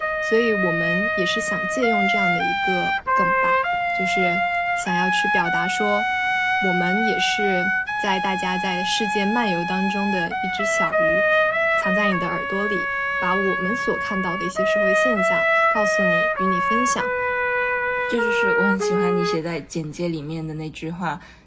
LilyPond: \new Staff \with { instrumentName = "trumpet" } { \time 4/4 \tempo 4 = 99 dis''2. f''4 | g''4 c''4 f''2 | gis''4 fis''2.~ | fis''4 gis''2.~ |
gis''4 fis''8 e''8 dis''4 e''8 dis''8 | cis''1 | dis''4 e''4 dis''4 cis''4 | b'2 ais'4 gis'4 | }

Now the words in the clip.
所以我们也是想借用这样的一个梗吧，就是想要去表达说。我们也是在大家在世界漫游当中的一只小鱼，藏在你的耳朵里，把我们所看到的一些社会现象告诉你，与你分享。这就是我很喜欢你写在简介里面的那句话，